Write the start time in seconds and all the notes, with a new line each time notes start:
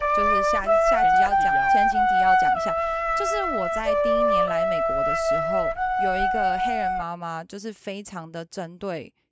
0.00 D5
0.65 E5
0.95 F#5
1.30 G5
1.93 F#5
2.54 E5
3.84 D5
4.47 E5
5.75 F#5